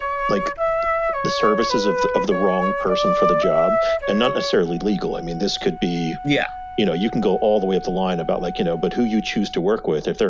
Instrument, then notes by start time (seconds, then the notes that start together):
flute
0.00 C#5
0.57 E5
1.13 C#5
1.69 B4
2.29 C#5
2.88 D5
3.42 E5
4.01 C#5
4.57 F#5